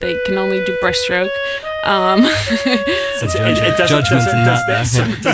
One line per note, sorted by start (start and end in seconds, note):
0.01 1.20 B4
1.20 1.61 C#5
1.61 2.43 D#5
2.45 3.25 C#5
3.25 4.01 D#5
4.01 4.82 F5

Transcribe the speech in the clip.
They can only do breaststroke. Um, Some It- it- it doesn't- judgment doesn't- in does that. that, there.